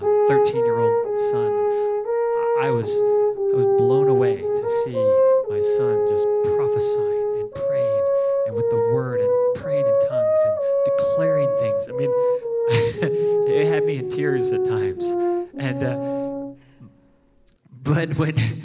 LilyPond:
\new Staff \with { instrumentName = "horn" } { \time 4/4 \tempo 4 = 116 gis'4 ais'4 gis'2 | ais'4. gis'4 g'4.~ | g'8 gis'8 ais'8 c''4 gis'4.~ | gis'2~ gis'8 cis''4.~ |
cis''8 ais'4 b'4 cis''4 dis''8~ | dis''8 cis''2~ cis''8 b'4 | ais'4 gis'2 fis'4~ | fis'4 f'4 cis'2 | }